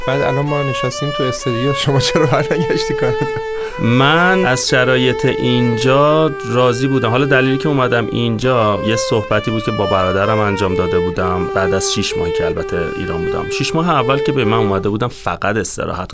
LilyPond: \new Staff \with { instrumentName = "violin" } { \time 4/4 \tempo 4 = 129 b'4 cis''4 d''4 cis''4 | b'4 a'2. | b'2 a'2~ | a'4 g'2.~ |
g'2 c''2 | d''2 c''8 ais'8 a'4 | g'2 a'4 g'4~ | g'2 a'4 g'4 | }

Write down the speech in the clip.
بعد الان ما نشستیم تو استودیو شما چرا برنگشتی کانادا؟ من از شرایط اینجا راضی بودم. حالا دلیلی که اومدم اینجا یه صحبتی بود که با برادرم انجام داده بودم. بعد از 6 ماهی که البته ایران بودم. 6 ماه اول که به من اومده بودم فقط استراحت.